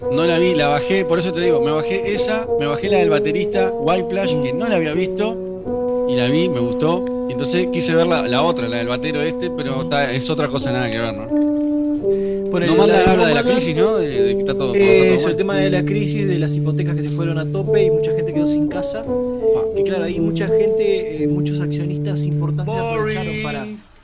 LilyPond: \new Staff \with { instrumentName = "tuba" } { \time 4/4 \tempo 4 = 85 b2 ais4 b8 ais8 | gis4 ais4 b4 fis4 | b1~ | b2. cis'4 |
d'4 g4 a4 b8 a8 | g4 a4 d2~ | d4 a4 d'8 cis'8 b8 a8 | g8 e8 a4 d2 | }